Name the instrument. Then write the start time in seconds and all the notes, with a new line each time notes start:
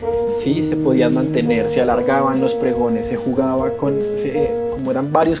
tuba
0.02 A#3
0.47 D#3
1.45 A#3
1.90 B3
2.38 A#3
3.36 C4
3.60 A#3
3.81 G#3
4.33 A#3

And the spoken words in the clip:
Sí, se podían mantener, se alargaban los pregones, se jugaba con, se- como eran varios